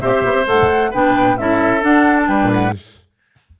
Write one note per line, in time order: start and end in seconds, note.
0.00 0.24 C4
0.00 0.45 G4
0.00 0.90 C5
0.00 0.45 E5
0.24 0.32 B3
0.32 0.44 C4
0.46 0.92 A3
0.46 0.91 A4
0.46 0.92 F#5
0.90 1.38 B3
0.90 1.38 D4
0.90 1.36 B4
0.90 1.37 G5
1.37 1.83 C#4
1.37 1.80 E4
1.37 2.28 A4
1.37 1.82 E5
1.80 2.71 D4
1.80 2.27 D4
1.80 2.17 F#5
2.17 2.27 A5
2.27 2.72 G3
2.27 2.72 B4
2.27 2.50 G5
2.53 2.72 F#5